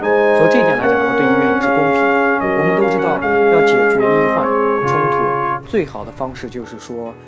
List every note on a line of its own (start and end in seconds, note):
0.00 0.80 G#3
0.00 0.77 D#4
0.00 0.78 C5
0.00 0.81 G#5
0.77 1.20 A#3
0.77 3.97 C#4
0.77 0.98 C#5
0.77 1.61 F#5
1.00 1.60 A#4
1.20 1.60 C4
1.60 2.40 C#4
1.60 2.40 G#4
1.60 2.40 F5
2.40 3.21 F#3
2.40 3.20 A#4
2.40 2.80 D#5
2.81 2.98 F5
2.98 3.18 F#5
3.20 4.82 G#3
3.20 5.60 G#4
3.20 3.99 F5
3.99 4.81 C4
3.99 4.39 D#5
4.43 5.63 C#5
4.82 5.62 C#3
4.82 5.62 F4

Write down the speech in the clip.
所以这一点来讲的话，对医院也是公平的。我们都知道，要解决医患冲突，最好的方式就是说，